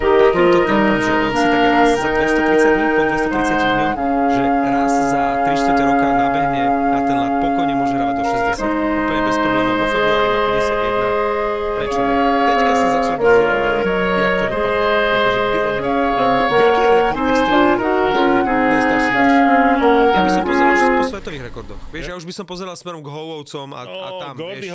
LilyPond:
<<
  \new Staff \with { instrumentName = "flute" } { \time 4/4 \tempo 4 = 91 dis''2 f''4 g''4~ | g''4 fis''4 f''2~ | f''1~ | f''4 dis''2.~ |
dis''2 f''2 | cis''4 dis''2. | f''4 fis''4 gis''4 fis''4~ | fis''4 f''4 fis''4 gis''4 | }
  \new Staff \with { instrumentName = "oboe" } { \time 4/4 ais'1~ | ais'4 c''4 gis'2~ | gis'1~ | gis'8 ais'8 c''2.~ |
c''2 cis''2 | f'4 cis''4 c''2 | cis''2 c''4 ais'4 | gis'2 ais'4 gis'4 | }
  \new Staff \with { instrumentName = "clarinet" } { \time 4/4 g'8 f'8 dis'4 d'4 dis'4~ | dis'2 cis'2~ | cis'1~ | cis'4 dis'2 gis'4~ |
gis'1 | ais'2 gis'2~ | gis'4 ais'4 dis'8 f'8 fis'8 f'8 | dis'4 cis'4. dis'8 f'4 | }
  \new Staff \with { instrumentName = "bassoon" } { \time 4/4 dis8 f8 g8 gis8 ais4 dis4~ | dis4 gis4 cis2~ | cis1~ | cis4 gis2.~ |
gis2 cis'4 c'4 | ais8 gis8 fis4 gis2 | cis'8 c'8 ais4 c'8 d'8 dis'8 cis'8 | c'4 cis'8 c'8 ais8 fis8 cis'8 c'8 | }
>>